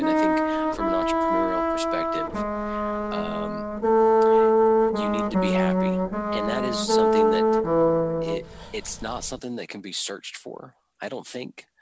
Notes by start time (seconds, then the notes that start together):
0.00 D#4
0.78 E4
2.33 G#3
3.81 A3
4.92 G#3
5.33 F#3
6.11 G#3
6.87 A3
7.63 E3